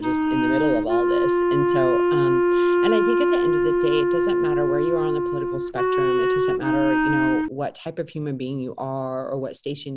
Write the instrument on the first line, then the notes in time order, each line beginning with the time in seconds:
clarinet
0.00 D#4
0.85 F4
5.74 F#4
6.59 D#4